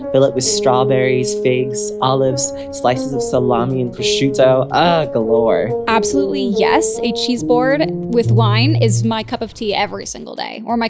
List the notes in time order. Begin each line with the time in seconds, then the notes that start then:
0.00 C#4
0.44 G#3
2.28 C#4
2.93 C4
3.12 A#3
3.34 G#3
3.54 F#3
3.98 G#3
4.39 C#3
4.85 C#4
5.24 A3
5.67 A#3
5.89 G#3
6.12 G3
6.52 A3
6.94 A#3
7.38 D#3
7.79 F3
8.23 A#2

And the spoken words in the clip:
Fill it with strawberries, figs, olives, slices of salami, and prosciutto. Ah, galore. Absolutely yes. A cheese board with wine is my cup of tea every single day, or my